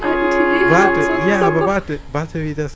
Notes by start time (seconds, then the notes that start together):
0.00 C#3 F4 G#4 C#5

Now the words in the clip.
alten TV warte, habt, so ja, Knopf. aber warte, warte, wie das